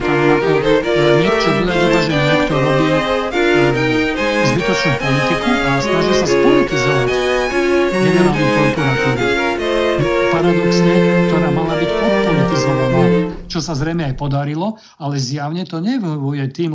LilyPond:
<<
  \new Staff \with { instrumentName = "violin" } { \time 4/4 \tempo 4 = 144 ais'4. c''8 d''4 e''4 | f''8 a''8 g''4 dis''2 | f''4 g''4 gis''4 g''4 | gis''4 f''4 dis''4 cis''4 |
fis''4 gis''2 ais''4 | gis''4 fis''4 f''4 dis''4 | cis''4 c''2. | d''2 c''2 | }
  \new Staff \with { instrumentName = "violin" } { \time 4/4 f'4 g'8 a'8 ais'2 | c''4 d''4 c''2 | ais'2 c''4 cis''4 | dis''4. cis''4 c''8 gis'4 |
cis''4 dis''4 cis''2 | c''4 ais'4 gis'8 ais'8 c''4 | ais'4 a'2. | ais'2. a'4 | }
  \new Staff \with { instrumentName = "viola" } { \time 4/4 d'4 dis'4 f'4 g'4 | f'8 e'8 d'4 g'4 gis'4 | f'4 dis'2 ais'4 | gis'2 fis'4 f'4 |
fis'2 f'4 fis'8 f'8 | dis'4 cis'8 dis'8 f'2~ | f'1~ | f'4 g'2 f'8 dis'8 | }
  \new Staff \with { instrumentName = "cello" } { \time 4/4 ais4 dis4 ais4 a8 g8 | a4 b4 c'2 | d'4 dis'4 gis4 ais4 | c'4 cis'4 gis4 cis4 |
ais4 b4 cis'4 fis4 | gis4 ais8 c'8 cis'4 a4 | ais4 f2. | ais8 a8 g8 f8 dis4 f4 | }
>>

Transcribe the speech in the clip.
Tam ako e, niečo dodať iba, že niekto robí e, zbytočnú politiku a snaží sa spolitizovať generálnu prokuratúru. Paradoxne, ktorá mala byť odpolitizovaná čo sa zrejme aj podarilo, ale zjavne to nevyhovuje tým,